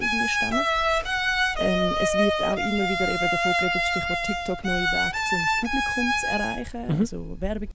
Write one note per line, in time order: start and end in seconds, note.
0.00 0.51 G#5
0.51 1.02 E5
1.04 1.55 F#5
1.55 2.56 D#5
2.56 4.61 F5
4.64 5.13 F#5
5.13 5.64 A5
5.65 6.67 G#5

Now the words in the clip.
irgendwie stemmen. Ähm, es wird auch immer wieder eben davon geredet, Stichwort TikTok, neue Wege, um das Publikum zu erreichen, Mhm. also Werbung